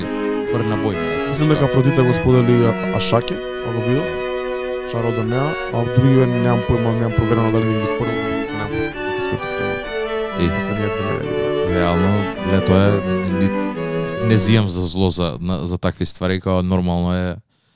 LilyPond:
<<
  \new Staff \with { instrumentName = "violin" } { \time 4/4 \tempo 4 = 131 gis'2 e''4 dis''4 | gis''4 e''2 dis''4~ | dis''2. e''8 fis''8~ | fis''8 dis''2. e''8~ |
e''8 cis''4 e''4 fis''8 g''8 a''8~ | a''8 g''4 fis''8 e''2~ | e''8 d''4 e''4. d''4 | cis''4 b'4 cis''2 | }
  \new Staff \with { instrumentName = "violin" } { \time 4/4 dis'4 e'4 gis'4 fis'8 b'8~ | b'4 ais'2 b'4~ | b'2.~ b'8 cis''8~ | cis''8 b'2.~ b'8~ |
b'8 a'2. d''8~ | d''2.~ d''8 cis''8~ | cis''8 a'4. gis'8 a'8 b'8 a'8 | g'8 fis'8 e'8 d'8 gis'4 fis'8 e'8 | }
  \new Staff \with { instrumentName = "viola" } { \time 4/4 c'4 cis'4 b8 cis'8 dis'8 fis'8 | e'8 dis'8 cis'4 fis'2~ | fis'1~ | fis'2.~ fis'8 e'8~ |
e'4 d'8 cis'4 d'8 e'8 fis'8~ | fis'8 g'4 a'4 b'4 a'8 | g'8 fis'4 e'8 d'8 cis'8 b4~ | b8 ais8 b2 ais4 | }
  \new Staff \with { instrumentName = "cello" } { \time 4/4 gis4 cis4 gis8 ais8 b4 | e4 fis2 b4~ | b2.~ b8 ais8~ | ais8 b4 fis4 a4 gis8~ |
gis8 a4 a,4 d4 d'8 | cis'8 b4 a4 g4 a8~ | a8 d4 cis'8 b8 a8 g8 fis8 | e8 fis8 g4 e4 fis4 | }
>>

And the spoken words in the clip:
е брна бој ме разбираш. Мислам дека како? Афродита го сподели Ашаке, го видов. Да. Шаро до неа, а други немам појма, немам проверено дали некој ги спорил, бидејќи се немам пуштено на Дискорд искрено. Еј, Последнија две недели, брат. реално лето е не, не, не зијам за зло за на, за такви ствари као нормално е